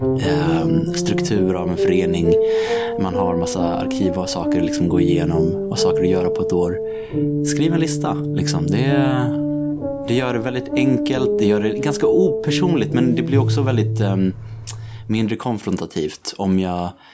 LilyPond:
\new Staff \with { instrumentName = "tuba" } { \time 4/4 \tempo 4 = 135 c8 d8 e4 f4 fis4 | g4 a4 ais4 b4 | c'4 cis'4 d'4 d4 | g4 a2. |
d1 | d'2 cis'2 | d'4 gis2 a4 | d4 e4 a,2 | }